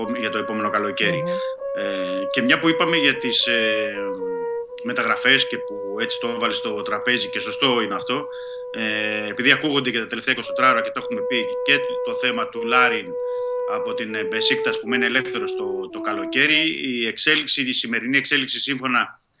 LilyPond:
\new Staff \with { instrumentName = "horn" } { \time 4/4 \tempo 4 = 115 cis''2 c''4 cis''4~ | cis''4 b'4 ais'8 cis''4 b'8 | ais'4 b'2.~ | b'1~ |
b'1 | cis''4 b'2. | ais'4 b'2 a'4~ | a'8 g'8 fis'4. e'4 dis'8 | }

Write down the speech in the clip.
για το επόμενο Ε, και μια που είπαμε για τις ε, μεταγραφές και που έτσι το έβαλε στο τραπέζι και σωστό είναι αυτό ε, επειδή ακούγονται και τα τελευταία 24 ώρα και το έχουμε πει και το θέμα του Λάριν από την Μπεσίκτας που μένει ελεύθερο το, το καλοκαίρι η, εξέλιξη, η σημερινή εξέλιξη σύμφωνα